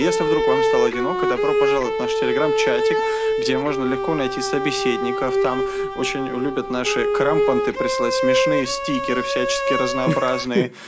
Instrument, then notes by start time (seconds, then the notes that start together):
violin
0.00 A4
0.93 F#4
1.36 G#4
1.83 A4
3.66 G4
6.83 G#4
7.74 C5
8.64 C#5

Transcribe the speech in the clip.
Если вдруг вам стало одиноко, добро пожаловать в наш телеграм-чатик, где можно легко найти собеседников. Там очень любят наши крампанты присылать смешные стикеры всячески разнообразные.